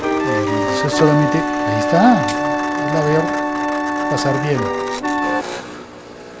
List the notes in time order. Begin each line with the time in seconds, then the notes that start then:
0.00 D#4 G4 A#4 G5
0.19 C5 A5
0.44 D4 D5 A#5
0.65 C4
0.88 D4 F#4 A5
4.55 B3 G4 A#5
5.00 D4 F#4 A5
5.23 C5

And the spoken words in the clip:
Eso es solamente, ahí está, la veo pasar bien.